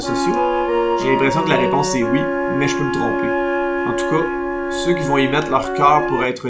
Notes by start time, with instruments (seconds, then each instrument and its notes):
0.00 bassoon C#4, clarinet F4, oboe C#5, flute G#5
0.32 bassoon B3
0.65 bassoon A#3, flute A#5
0.98 bassoon G#3
1.32 bassoon F#3, clarinet F#4
1.97 bassoon C#4, clarinet F4, flute G#5
5.61 clarinet F#4, flute F#5
5.92 clarinet F4, flute G#5
6.09 flute A5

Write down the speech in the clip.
sociaux? J'ai l'impression que la réponse est oui, mais je peux me tromper. En tout cas, ceux qui vont y mettre leur cœur pour être